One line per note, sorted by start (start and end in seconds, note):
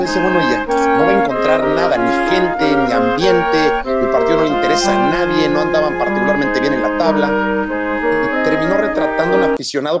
0.00 0.65 G#3
0.00 0.66 D#4
0.00 0.68 C5
0.00 0.64 G#5
0.65 1.29 A#3
0.65 1.30 C#4
0.65 1.29 C#5
0.65 0.99 G5
0.99 1.28 F5
1.28 1.93 C4
1.28 1.59 G#4
1.28 1.60 C5
1.28 1.92 D#5
1.59 1.91 G4
1.59 1.92 A#4
1.92 2.25 C#4
1.92 2.56 F4
1.92 2.56 G#4
1.92 3.19 F5
2.25 2.57 D#4
2.57 2.87 C#4
2.57 2.89 G4
2.57 2.89 A#4
2.87 3.19 C4
2.87 3.21 G#4
2.87 3.19 C5
3.19 3.83 A#3
3.19 3.85 A#4
3.19 3.83 C#5
3.19 3.83 G5
3.83 4.14 C4
3.83 4.49 G4
3.83 5.76 C5
3.83 4.48 E5
4.14 4.46 A#3
4.48 4.80 G#3
4.48 6.39 F4
4.48 4.80 F5
4.80 5.10 G3
4.80 5.12 G5
5.10 6.05 F3
5.10 6.39 G#5
5.76 7.02 G#4
6.06 6.37 G3
6.39 7.03 G#3
6.39 9.26 D#4
6.39 7.03 C5
7.02 7.67 G3
7.02 7.65 A#4
7.02 7.66 A#4
7.67 7.99 G#3
7.67 8.97 G#4
7.67 8.00 C5
8.01 8.29 A#3
8.01 8.33 C#5
8.29 8.61 C4
8.29 8.95 D#5
8.61 8.93 C#4
8.93 9.25 D#4
8.93 9.57 G4
8.93 9.57 A#4
9.27 9.57 D#3
9.27 9.57 C#4